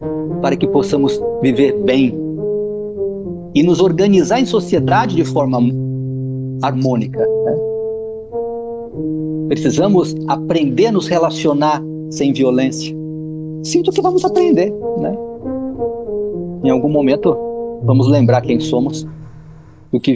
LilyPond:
\new Staff \with { instrumentName = "tuba" } { \time 4/4 \tempo 4 = 101 dis8 f8 g8 gis8 ais8 gis8 g8 dis8 | gis4 g8 f8 e4 f4 | c1 | a2 ais4 dis4~ |
dis1~ | dis1 | gis4 ais4 c'8 ais8 gis8 f8 | ais8 gis8 ais4 ais,4 dis4 | }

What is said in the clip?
para que possamos viver bem e nos organizar em sociedade de forma harmônica. Né? Precisamos aprender a nos relacionar sem violência. Sinto que vamos aprender, né? Em algum momento vamos lembrar quem somos, o que